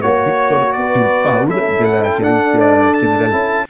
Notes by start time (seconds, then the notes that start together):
0.00 A#3 F#4 C#5
0.72 B3 B4 D5
1.47 C#4 E4 A4 E5
1.84 F#5
2.03 G5
2.20 D4 F#5
2.60 D5
2.93 A5
3.31 C#4 E4